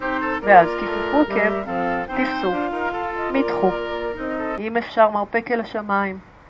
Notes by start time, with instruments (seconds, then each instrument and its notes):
0.00 bassoon C4, clarinet D#4, oboe G4, flute C5
0.20 oboe A4
0.40 bassoon A#3, clarinet F4, oboe A#4, flute D5
0.84 bassoon A3
1.26 bassoon G3, clarinet G4, flute E5
1.64 bassoon F3, clarinet C4, oboe A4, flute F5
2.06 bassoon C4, clarinet D#4, oboe C5, flute G5
2.50 bassoon D4, clarinet F4, flute F5
2.71 bassoon D#4, oboe A#4
2.92 bassoon F4, oboe A4
3.15 flute D#5
3.32 bassoon A#3, oboe A#4, flute D5
4.13 bassoon C4, clarinet D#4, flute D#5
4.38 oboe A4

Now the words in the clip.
ואז כיפפו עקב, תפסו, מתחו. אם אפשר מרפק אל השמיים,